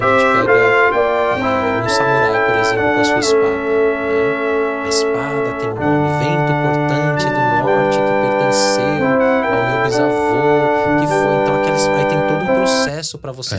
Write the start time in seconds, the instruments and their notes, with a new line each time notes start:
0.00 tuba C4, trombone G4, horn C5, trumpet E5
0.45 tuba A3, trombone F4, trumpet F5
0.91 tuba A#3, horn D5, trumpet G5
1.35 tuba C4, horn C5
1.41 trombone E4
1.62 horn A#4
1.83 tuba C#4, horn A4, trumpet A5
2.33 trumpet G5
2.76 trombone D4, tuba D4, trumpet F#5
3.22 tuba A3, trombone C#4, trumpet E5
5.76 tuba D3, trombone D4, trumpet F#5
7.16 tuba F#3, trumpet A5
7.61 tuba G3, horn B4, trumpet G5
8.98 tuba C4, trombone E4, horn C5
9.19 trumpet F#5
9.42 tuba C#4, horn A#4, trumpet G5
9.69 horn A4
9.90 tuba D4, trombone D4, trumpet F#5
10.85 tuba D3
11.07 tuba G3, horn B4, trumpet G5
12.44 tuba C4, trombone E4, horn C5